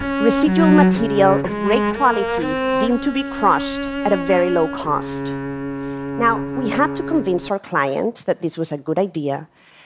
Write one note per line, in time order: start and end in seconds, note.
0.00 0.46 C#4
0.46 0.94 F#3
0.95 1.44 C#3
1.47 1.94 G#3
1.94 2.42 A#3
2.42 2.89 C4
2.89 4.83 C#4
4.86 7.49 C#3